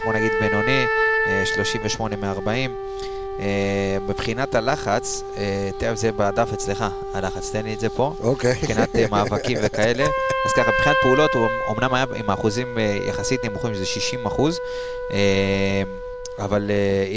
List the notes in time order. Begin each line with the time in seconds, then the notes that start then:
0.00 A4
1.98 G4
10.00 C5
11.99 B4